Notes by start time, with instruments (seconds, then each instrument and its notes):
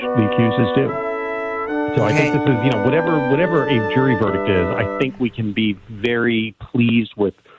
0.00 tuba B3, trombone F#4, horn B4, trumpet D5
0.84 tuba C#4, trombone E4, horn A4, trumpet E5
1.67 tuba D4, trombone D4, trumpet F#5
2.52 tuba B3, horn B4
2.95 trumpet G5
3.38 tuba F#3, horn A4, trumpet A5
4.24 tuba G3, horn B4, trumpet E5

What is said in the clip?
the accused is due. So okay. I think this is, you know, whatever whatever a jury verdict is, I think we can be very pleased with